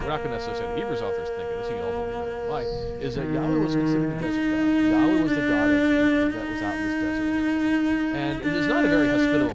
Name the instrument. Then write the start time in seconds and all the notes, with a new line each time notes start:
cello
0.00 A#3
3.16 D#3
4.22 D#4
5.26 D4
6.31 D#4
8.43 D4